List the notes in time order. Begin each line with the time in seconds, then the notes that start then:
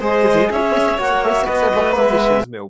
0.00 G#3 G#4 C5 D#5
0.50 C#4 C#5 E5
0.98 A#3 F#4 F#5
1.23 E5
1.45 B3 B4 D#5
1.74 A3
1.95 G#3 B3 E5